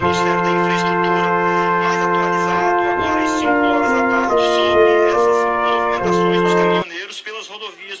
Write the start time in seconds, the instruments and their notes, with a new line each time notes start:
0.00 tuba F3, trombone F4, horn A4, trumpet C5
2.55 tuba F4
3.00 tuba D#4
3.41 tuba D4, horn A#4, trumpet F5
3.86 tuba C4
4.28 tuba A#3, horn F4, trumpet D#5
4.72 tuba A3
5.12 tuba A#3, horn A#4, trumpet D5
5.98 tuba F3, horn A4, trumpet C5
6.43 trombone D#4